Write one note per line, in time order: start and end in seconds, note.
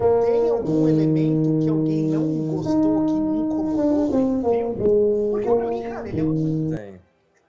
0.00 0.64 A#3
0.64 2.61 D#3
2.65 3.76 D#4
3.76 4.09 D4
4.11 4.43 C4
4.43 4.76 A#3
4.78 5.44 G#3
5.44 6.10 A#3
6.12 6.77 D#3